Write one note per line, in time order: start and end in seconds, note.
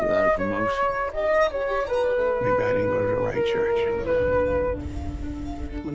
0.00 0.37 D#5
0.38 1.11 C#5
1.12 1.49 D#5
1.50 1.87 C#5
1.87 3.33 B4
3.33 4.05 A#4
4.05 4.78 B4